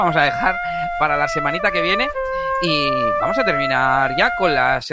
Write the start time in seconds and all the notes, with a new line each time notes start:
0.00 F5
1.06 E5
1.59 D5
2.14 C5
2.66 D5
3.20 E5
3.72 F5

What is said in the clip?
vamos a dejar para la semanita que viene. Y vamos a terminar ya con las